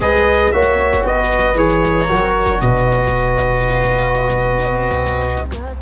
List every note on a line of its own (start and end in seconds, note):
0.00 0.52 G#3
0.00 0.52 G#4
0.00 0.53 B4
0.00 0.51 D#5
0.51 1.04 A#3
0.51 1.56 F#4
0.51 1.05 C#5
0.51 1.04 E5
1.04 1.55 B3
1.04 2.08 B4
1.04 1.57 D#5
1.55 2.07 E3
1.55 2.07 G#4
1.55 2.61 C#5
2.07 2.60 F#3
2.07 5.46 F#4
2.07 2.60 A#4
2.60 5.46 B2
2.60 5.46 B4
2.60 5.46 D#5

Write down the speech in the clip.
know, is we talk about you. What you didn't know, what you didn't know, girls